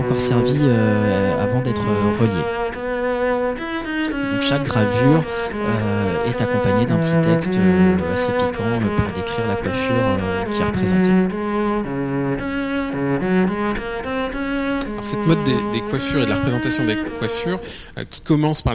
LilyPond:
\new Staff \with { instrumentName = "cello" } { \time 4/4 \tempo 4 = 109 b,4 b2 gis4 | ais4 b4. e'8 dis'8 cis'8~ | cis'8 b4 ais8 gis8 ais4 b8~ | b8 e4 fis4 b4 ais8 |
gis8 ais4 c'4 ais8 gis8 fis8~ | fis8 gis4 cis4 cis'4 cis8 | fis8 gis8 ais8 c'8 cis'4 gis4~ | gis4 cis'4 dis'4 ais4 | }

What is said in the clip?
encore servi avant d'être reliée. Et donc chaque gravure est accompagnée d'un petit texte assez piquant pour décrire la coiffure qui est représentée. Alors cette mode des, coiffures et de la représentation des coiffures, euh, qui commence par